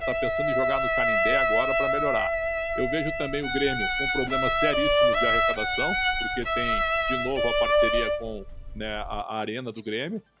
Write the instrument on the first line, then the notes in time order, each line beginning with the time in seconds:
violin
0.00 E5
3.42 F#5
4.30 E5
4.72 D5
5.14 E5
5.55 F#5
6.45 E5
7.36 D5